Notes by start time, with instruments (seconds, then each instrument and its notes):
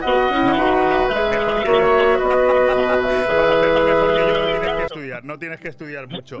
0.00 bassoon B3, clarinet F#4, oboe D#5, flute F#5
0.29 bassoon C#4, clarinet E4
0.56 bassoon D#4, clarinet F#4, oboe B4
1.09 bassoon G#3, clarinet G#4, flute E5
1.63 bassoon A#3, clarinet F#4, oboe C#5
2.18 bassoon B3, oboe B4, flute D#5
2.72 bassoon B2
3.01 flute E5
3.26 bassoon E3, clarinet G#4